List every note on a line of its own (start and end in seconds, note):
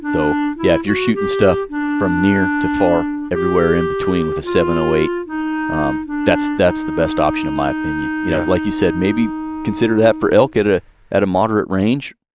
0.00 0.55 D4
0.55 0.83 E4
0.85 1.12 F#4
1.13 1.68 G4
1.68 3.31 D4
3.31 4.41 G4
4.43 5.25 F4
5.25 6.05 D#4
6.05 6.60 D4
6.65 10.50 D#4